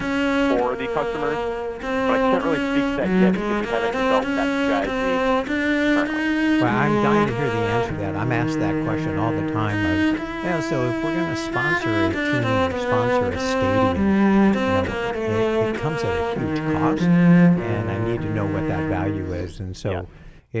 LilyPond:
\new Staff \with { instrumentName = "cello" } { \time 4/4 \tempo 4 = 99 cis'4 ais2 c'4 | cis'4 fis8 gis8 ais8 c'8 cis'4 | c'4 d'4 dis'4 gis4 | ais4 dis2. |
dis'8. e'2~ e'16 f'8 e'8 | d'8 c'8 b4 c'4 g4 | c'8 ais8 a4 ais4 dis4 | f4 ais,4 dis2 | }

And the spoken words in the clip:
for the customers. But I can't really speak to that yet because we haven't developed that strategy currently. Well, I'm dying to hear the answer to that. I'm asked that question all the time of, well, so if we're going to sponsor a team or sponsor a stadium, you know, it, it, comes at a huge cost, and I need to know what that value is. And so, yeah.